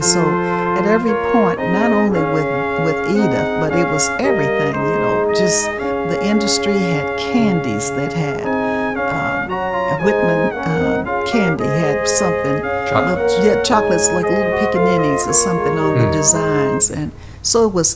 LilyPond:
<<
  \new Staff \with { instrumentName = "trumpet" } { \time 4/4 \tempo 4 = 114 c''2 cis''4 dis''4 | f''2 fis''4 f''4 | dis''4 c''4 dis''4 f''4~ | f''1 |
gis''4 f''4 ais''4 gis''4 | fis''4 f''4 dis''2 | f''4 fis''4 gis''4 dis''4 | f''8 dis''8 cis''2 c''4 | }
  \new Staff \with { instrumentName = "horn" } { \time 4/4 a'2 ais'4 gis'4~ | gis'1 | ais'4 gis'2.~ | gis'1~ |
gis'2 cis''4 c''4 | ais'4 gis'8 ais'8 c''2 | cis''2. c''4~ | c''4 ais'2 gis'4 | }
  \new Staff \with { instrumentName = "trombone" } { \time 4/4 f'2. dis'4 | cis'2 dis'4 cis'4 | ais4 dis'2 cis'4~ | cis'1 |
dis'4 cis'4 fis'8 f'8 dis'4 | cis'8 dis'8 f'8 g'8 gis'2~ | gis'4 ais'4 dis'4 gis'8 fis'8 | f'2 dis'2 | }
  \new Staff \with { instrumentName = "tuba" } { \time 4/4 f2 ais4 c'4 | cis'2 c'4 cis'4 | g4 gis2 cis'4~ | cis'2 cis2 |
c'4 cis'4 fis4 gis4 | ais8 c'8 cis'4 gis2 | cis'8 c'8 ais4 gis2 | a4 ais8 gis8 g4 gis4 | }
>>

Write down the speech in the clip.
So at every point, not only with with Edith, but it was everything. You know, just the industry had candies that had. Um, Whitman uh, candy had something. Chocolates. yeah, chocolates like little pickaninnies or something on the hmm. designs, and so it was.